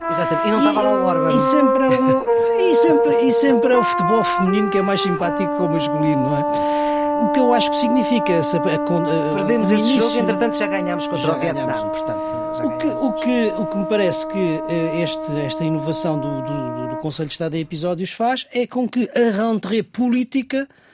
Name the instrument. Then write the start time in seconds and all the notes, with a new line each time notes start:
trombone
0.00 E4
0.78 C4
2.24 A#3
3.74 F4
4.45 G4
5.22 D4
11.51 D#4